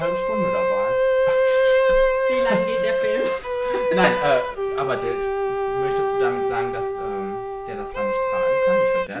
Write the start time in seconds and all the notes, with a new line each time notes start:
0.00 C5
3.43 B4
4.54 G4
7.94 C5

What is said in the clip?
halbe Stunde dabei. Wie lang geht der Film? Nein, äh, aber der, möchtest du damit sagen, dass ähm, der das dann nicht tragen kann? Ich würde der